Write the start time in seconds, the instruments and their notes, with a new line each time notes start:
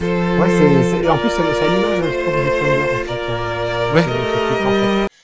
0.00 cello F3, viola F4, violin A4 C5
1.03 cello A#3, violin A#4 D5
2.01 cello A3, violin C5
3.05 cello A#3, violin A#4 D5
4.07 cello A3, viola G4, violin D#5
4.58 cello G3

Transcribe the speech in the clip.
ouais, c'est, en plus, c'est, à l'image, je trouve, du Thunder, en fait, ce, pic, en fait.